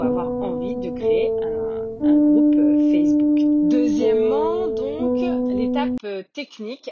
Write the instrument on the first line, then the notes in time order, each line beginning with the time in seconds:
tuba
0.00 B3
1.00 A3
2.00 D4
3.99 A3
4.98 B3